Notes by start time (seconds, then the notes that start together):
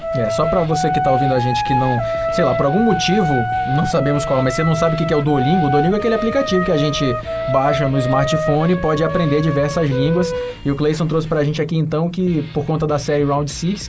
0.00 E5
0.67 F#5
1.32 G#5
1.98 E5
2.63 F#5
3.92 E5
5.25 F#5
5.90 D#5
7.24 E5
7.91 D#5
8.58 C#5
9.89 B4